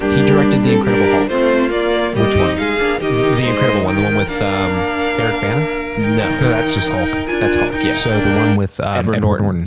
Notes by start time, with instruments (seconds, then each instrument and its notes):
0.00 cello G3, viola A#3, violin D4 G4
0.64 viola C4, violin A4
0.82 viola D4, violin G4 A#4
1.27 cello A3, viola C4, violin F4 C5
1.69 viola A#3, cello A#3, violin D5
2.14 cello G3, violin G4 D#5
2.34 cello C4, viola D#4
2.57 cello G#3, violin G#4 F5
2.78 cello A#3, viola D4
2.99 cello D#3, viola D#4, violin G4 D#5
3.42 cello G#3, violin C5
3.83 cello D#3, violin A#4 G5
4.28 cello A#3, viola D4, violin F5
5.98 cello D#3, viola D#4, violin G5
6.85 cello D#4
7.27 cello D4, viola F4, violin G#5
7.72 cello D#4, viola D#4, violin G5
8.13 cello A#3, viola D4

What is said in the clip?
He directed the Incredible Hulk, Which one? Th- the Incredible one, the one with um Eric Bana? no, No, that's just Hulk. that's Hulk. Yeah, So the one with um, Edward, Norton.